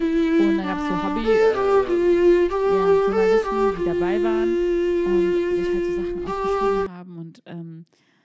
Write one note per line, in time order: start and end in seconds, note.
0.00 0.62 E4
0.62 1.23 D4
1.23 1.54 A4
1.54 1.85 G4
1.87 2.49 F4
2.49 3.12 G4
3.12 3.43 A4
3.43 3.75 G4
3.76 6.26 F4
6.26 6.86 G4